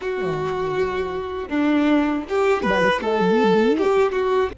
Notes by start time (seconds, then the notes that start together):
0.01 F#4
1.49 D4
2.28 G4
2.62 B4
3.01 A4
3.77 G4
4.12 F#4